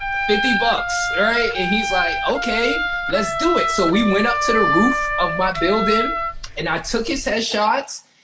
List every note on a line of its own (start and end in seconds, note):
0.00 0.76 G5
0.76 1.54 F5
1.54 2.33 G5
2.34 3.13 F5
3.13 3.92 E5
3.92 5.50 D5
5.54 6.33 E5